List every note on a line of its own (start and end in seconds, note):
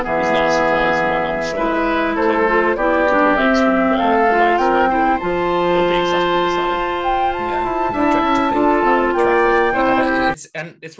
0.00 1.56 E3
0.00 1.52 B3
0.00 1.55 G#4
0.00 2.16 E5
1.55 2.16 G#3
1.55 2.47 E4
1.55 2.15 B4
2.15 2.75 A3
2.15 2.76 A4
2.15 2.76 C5
2.47 2.77 F4
2.75 3.36 B3
2.75 3.08 E4
2.75 3.97 G4
2.75 3.36 D5
3.08 3.37 D4
3.36 3.97 C4
3.36 4.28 C4
3.36 3.96 E5
3.96 4.57 A3
3.96 4.59 A4
3.96 4.57 F5
4.30 4.89 F4
4.57 5.18 C4
4.57 4.89 A#4
4.57 5.18 G5
4.89 5.19 E4
4.89 7.92 C5
5.19 6.68 F3
5.19 7.93 F4
5.19 7.01 A5
6.68 7.59 F4
7.03 7.32 G5
7.32 9.13 A5
7.64 7.93 E4
7.92 8.22 D4
7.92 8.52 E4
7.92 8.52 E5
8.22 8.52 C#4
8.52 8.83 D4
8.52 9.71 F4
8.52 9.13 A4
8.83 9.13 C4
9.13 9.74 A#3
9.13 9.73 D5
9.13 10.34 G5
9.71 10.34 C4
9.71 10.32 E4
9.71 10.03 C5
10.05 10.34 G4